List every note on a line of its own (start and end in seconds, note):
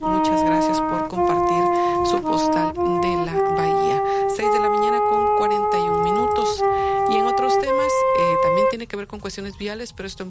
0.00 1.09 D#4
1.11 2.20 F4
2.20 2.72 D#4
2.72 3.26 F4
3.29 4.37 G4
4.37 6.55 G#4
6.55 7.64 G4
7.65 8.74 C5